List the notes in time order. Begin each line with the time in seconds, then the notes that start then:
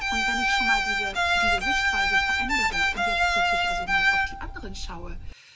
0.00 G5
1.15 F5
1.60 G5
2.49 A5
2.71 G5
2.96 F5
3.86 G5